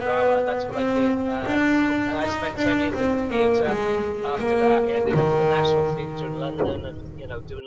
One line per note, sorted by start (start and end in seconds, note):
0.00 0.72 B3
0.72 1.45 C4
1.46 2.19 D4
2.19 2.55 D#4
2.56 2.93 D4
2.93 3.30 C4
3.30 3.66 A#3
3.67 4.39 G#3
4.39 5.12 A#3
5.14 6.60 D#3